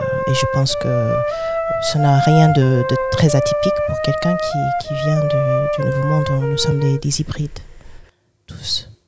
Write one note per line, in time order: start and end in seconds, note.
0.00 0.64 C5
0.68 1.30 D5
1.30 1.94 E5
1.95 2.59 F5
2.59 3.23 C5
3.26 3.87 D5
3.87 4.50 D#5
4.50 4.82 F5
4.84 5.15 D#5
5.15 5.77 D5
5.77 6.39 C5
6.39 7.03 A#4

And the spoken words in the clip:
et je pense que ça n'a rien de, très atypique pour quelqu'un qui, qui, vient du, du, Nouveau Monde. Nous sommes des, des hybrides, tous.